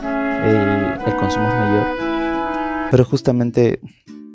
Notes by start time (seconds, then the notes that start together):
0.00 C#4 G#4 E5
0.96 B3 D#4 B4 F#5
1.96 E4 G#5
2.42 D#4